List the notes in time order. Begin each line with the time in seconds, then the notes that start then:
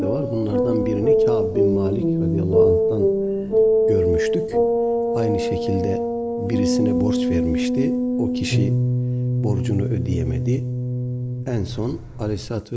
0.00 C#4
0.51 B3
1.02 A3
1.54 G3
1.99 E3
2.51 A3
2.98 G3
3.50 A3
4.52 A#3
6.51 B3
8.50 B2